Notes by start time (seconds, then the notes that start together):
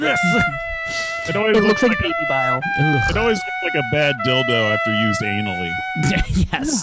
0.03 F5
0.51 E5
1.55 D5
2.08 E5
2.61 G5
3.14 F#5
4.18 E5
5.21 F#5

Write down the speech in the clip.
this. It always It looks like a- baby bile. It always looks like a bad dildo after used anally. yes,